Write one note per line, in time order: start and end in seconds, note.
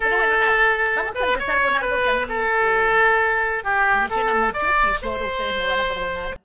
0.00 1.11 A4
1.15 1.37 B4
1.39 1.81 C#5
1.81 2.26 B4
2.29 3.63 A4
3.63 4.09 G4
4.09 4.53 A4
4.53 4.99 D5
5.02 6.36 C5